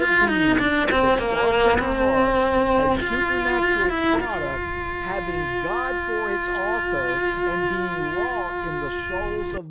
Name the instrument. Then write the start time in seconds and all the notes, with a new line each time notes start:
cello
0.00 F4
0.28 D#4
0.59 D4
0.91 C4
1.18 A#3
1.79 C4
2.99 F4
3.89 E4
4.20 F4